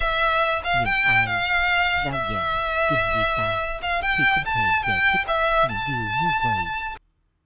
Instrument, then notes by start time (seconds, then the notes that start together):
violin
0.00 E5
0.64 F5
0.85 G5
1.26 F5
2.12 E5
3.81 F5
4.02 G5
4.45 A5
4.82 G5
5.27 E5
5.69 A5